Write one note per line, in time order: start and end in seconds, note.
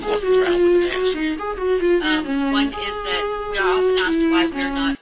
0.02 0.22 G#4
0.22 0.45 F#4
0.45 0.90 F4
0.91 1.14 F#4
1.14 1.36 D#4
1.38 1.57 G#4
1.57 1.79 F#4
1.80 2.02 F4
2.02 2.24 D#4
2.24 2.69 C#4
2.72 3.58 G#4
3.58 4.03 F#4
4.06 4.51 E4
4.52 4.95 C#4